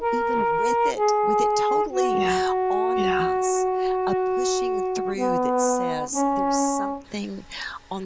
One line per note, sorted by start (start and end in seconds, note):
0.00 0.93 A#4
0.93 1.87 G#4
1.89 5.14 F#4
5.14 6.08 B3
6.09 7.03 C#4